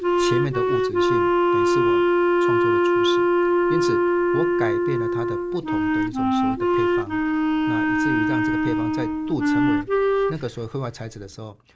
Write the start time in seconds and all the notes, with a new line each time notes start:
0.00 F4
0.50 F#4
0.91 F4
5.62 D#4
6.11 C4
6.57 F4
7.06 D#4
9.36 D4
9.87 G4